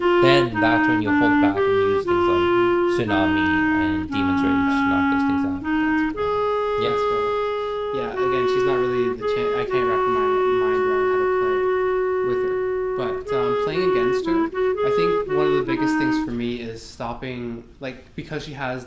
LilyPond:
\new Staff \with { instrumentName = "clarinet" } { \time 4/4 \tempo 4 = 118 f'4 dis'4 d'4 g'4 | f'2 dis'2 | cis'2. dis'4 | gis'1 |
fis'2 gis'4 fis'4~ | fis'1~ | fis'2 gis'4 fis'4 | e'8 fis'8 gis'4 fis'8. e'16 dis'4 | }